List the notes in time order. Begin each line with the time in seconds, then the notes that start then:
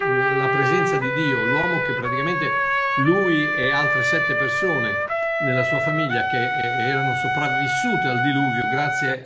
0.00 G4
1.00 B4
2.03 C#5
3.04 D5
5.08 E5
6.09 F#5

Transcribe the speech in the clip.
la presenza di Dio, l'uomo che praticamente lui e altre sette persone nella sua famiglia che erano sopravvissute al diluvio grazie